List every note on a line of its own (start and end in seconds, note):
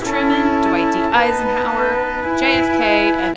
0.00 1.13 C#4
0.00 1.11 E4
0.00 1.14 A4
0.00 2.22 A5
1.14 2.23 B3
1.14 2.24 D#4
1.14 3.34 B4
2.22 3.34 E4
2.22 3.33 G#5